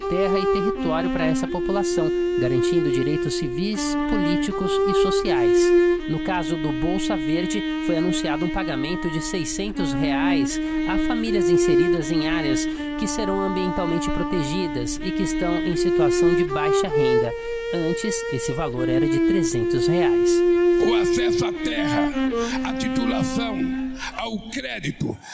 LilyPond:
\new Staff \with { instrumentName = "viola" } { \time 4/4 \tempo 4 = 80 g'4 c'4 f'2~ | f'4 d'4 g'4 f'4 | dis'1~ | dis'4 cis'4 dis'4 f'4 |
dis'4 d'2. | dis'4 f'4 g'8 a'8 ais'4~ | ais'4 e'4 f'2~ | f'8. dis'16 d'8 c'16 ais16 c'2 | }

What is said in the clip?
terra e território para essa população população, garantindo direitos civis, políticos e sociais. No caso do Bolsa Verde, foi anunciado um pagamento de 600 reais a famílias inseridas em áreas que serão ambientalmente protegidas e que estão em situação de baixa renda. Antes, esse valor era de 300 reais. O acesso à terra, à titulação, ao crédito,